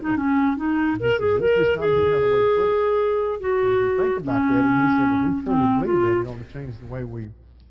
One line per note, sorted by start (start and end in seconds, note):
0.00 0.16 D#4
0.16 0.56 C#4
0.56 0.96 D#4
0.99 1.19 A#4
1.19 1.39 G#4
1.39 1.78 A#4
1.78 3.40 G#4
3.40 4.20 F#4
4.24 5.43 C#4
5.43 5.83 C4
5.83 6.24 F4